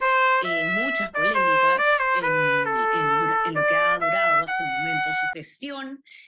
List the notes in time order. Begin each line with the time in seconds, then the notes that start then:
0.00 C5
0.43 E5
1.14 D5
1.34 C5
1.78 D5
1.98 C5
2.22 B4
2.65 A4
3.54 D5
4.00 E5
4.47 F#5